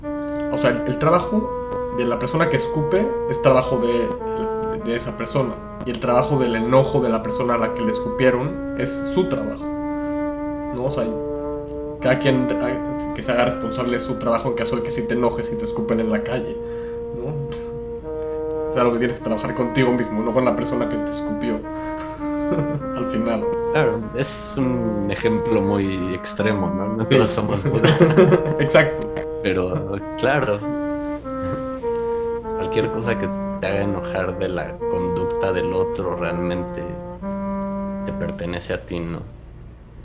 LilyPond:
\new Staff \with { instrumentName = "bassoon" } { \time 4/4 \tempo 4 = 50 d'4 b4 ais4 b8 a8 | gis4 a4 b4 cis'4 | d'4 d4 d'4 c'4 | ais2. dis4 |
dis'4 d'4 dis'8 d'8 c'8 ais8 | gis8 f8 ais8 gis8 g8 f8 dis4~ | dis4 dis'8 d'8 c'8 ais8 a8 g8 | f4 ais4 f4 g4 | }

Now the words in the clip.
o sea, el, trabajo de la persona que escupe es trabajo de, de esa persona. Y el trabajo del enojo de la persona a la que le escupieron es su trabajo. ¿No? O sea, cada quien que se haga responsable de su trabajo en caso de que si te enojes y te escupen en la calle. ¿No? Es algo que tienes que trabajar contigo mismo, no con la persona que te escupió. Al final. Claro, es un ejemplo muy extremo, ¿no? No todos somos Buda. Exacto. Pero, claro. Cualquier cosa que te haga enojar de la conducta del otro realmente te pertenece a ti, ¿no?